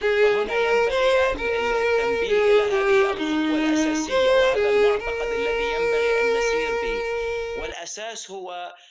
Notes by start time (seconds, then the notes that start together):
0.01 G#4
0.48 A#4
0.90 C5
1.37 A#4
2.28 G#4
2.70 G4
3.18 D#4
4.08 C5
4.54 G#4
4.99 A#4